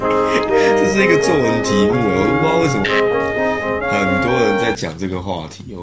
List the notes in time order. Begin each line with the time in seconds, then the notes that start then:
0.00 G#3 C4 D#4 G#4
0.46 G3 A#3 D#5
0.96 G#3 C4 G#4
1.18 A#3 C#4
1.40 C4 D#4
1.63 G#3 C4
1.90 C#3 C#4 F5
2.16 D#3
2.38 F3
2.62 C#3
2.86 G#3 C4 D#5
3.10 A#3 C#4
3.36 C4 D#4
3.58 G#3 C4
3.78 C#4 F5
4.05 C4
4.27 A#3 A#4 G5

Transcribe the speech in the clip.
这是一个作文题目哎，我都不知道为什么很多人在讲这个话题哦。